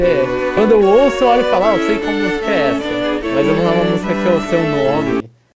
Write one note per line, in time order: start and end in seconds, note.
0.00 0.39 B2
0.00 0.81 D4
0.00 0.79 F#4
0.00 0.81 B4
0.39 0.80 B3
0.81 1.21 A#3
0.81 1.62 F#4
0.81 1.22 C#5
0.81 1.42 C#5
1.21 1.61 B3
1.21 1.59 D5
1.42 1.60 B4
1.59 2.02 C#4
1.59 2.00 E4
1.59 3.01 A4
1.59 2.00 E5
2.00 2.40 D4
2.00 2.39 D4
2.00 2.41 F#5
2.39 2.79 A3
2.39 2.82 C#4
2.39 2.79 E5
2.79 3.22 B3
2.79 3.22 D4
2.79 3.19 D5
3.03 3.20 G#4
3.20 3.42 A3
3.20 3.62 E4
3.20 4.01 A4
3.20 3.62 C#5
3.42 3.62 G3
3.62 4.02 F#3
3.62 4.84 D4
3.62 4.02 D5
4.01 4.42 G3
4.01 4.41 B4
4.01 5.20 E5
4.46 4.83 A3
4.46 5.05 A4
4.83 5.20 A2
4.83 5.20 C#4
5.05 5.20 G4